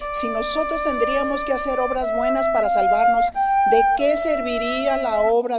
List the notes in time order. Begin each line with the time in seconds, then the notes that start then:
0.00 D5
2.00 E5
2.63 F5
3.34 G5
3.98 E5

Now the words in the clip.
Si nosotros tendríamos que hacer obras buenas para salvarnos, ¿de qué serviría la obra